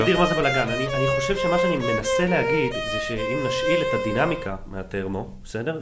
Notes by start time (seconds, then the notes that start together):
0.00 D#5
0.43 F5
0.67 D#5
0.88 C#5
1.34 C5
1.80 C#5
2.03 C5
2.26 A#4
2.71 D#5
3.16 C5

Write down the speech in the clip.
תגדיר מה זה בלאגן. אני, אני חושב שמה שאני מנסה להגיד זה שאם נשאיל את הדינמיקה מהטרמו, בסדר?